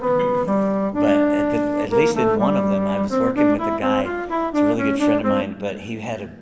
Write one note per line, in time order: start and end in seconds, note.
0.00 0.46 B3
0.46 0.92 G3
0.92 1.88 D4
1.90 2.14 A#3
2.15 2.37 A3
2.37 3.09 G3
3.09 3.33 C4
3.35 3.58 D4
3.58 3.81 E4
3.81 4.04 C4
4.04 4.27 F4
4.29 4.52 E4
4.52 4.76 D4
4.77 4.98 C#4
4.98 5.22 D4
5.22 5.43 C4